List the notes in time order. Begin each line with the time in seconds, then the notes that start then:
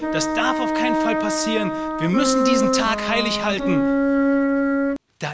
0.00 D#4
2.12 C4
2.83 G#3
3.57 C#4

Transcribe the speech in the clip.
das darf auf keinen Fall passieren, wir müssen diesen Tag heilig halten, da